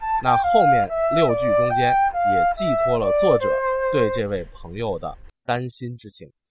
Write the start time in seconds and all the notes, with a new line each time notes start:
0.00 A5
0.24 G5
0.43 F5
0.88 E5
1.28 D5
1.69 G5
2.12 F5
2.56 E5
3.01 D5
3.40 C5